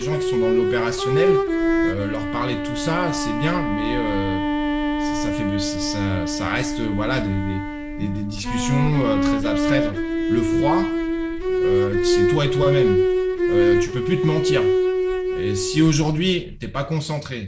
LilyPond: \new Staff \with { instrumentName = "viola" } { \time 4/4 \tempo 4 = 121 fis'2 g'4 e'4 | d'1~ | d'1~ | d'1~ |
d'4 b4 cis'4 d'4 | e'2. fis'4 | f'4 fis'2 f'4 | fis'1 | }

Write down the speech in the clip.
gens qui sont dans l'opérationnel, euh, leur parler de tout ça, c'est bien, mais euh, ça, fait, ça, ça, reste voilà, des, des, des discussions très abstraites. Le froid, c'est toi et toi-même. tu peux plus te mentir. Et si aujourd'hui, tu n'es pas concentré,